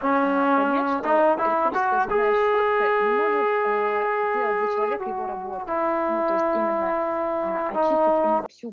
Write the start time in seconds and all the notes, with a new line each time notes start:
0.01 C#4
1.03 D#4
1.38 E4
1.74 F#4
2.10 G#4
4.99 F#4
5.67 E4
7.73 D#4